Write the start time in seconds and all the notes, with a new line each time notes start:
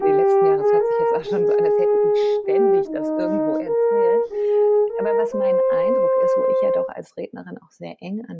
0.00 G4
0.59 G#4
0.80 A#4
1.25 G#4
2.44 G4
2.85 D#4
3.65 A#4
4.30 G#4
4.89 A#4
5.31 C5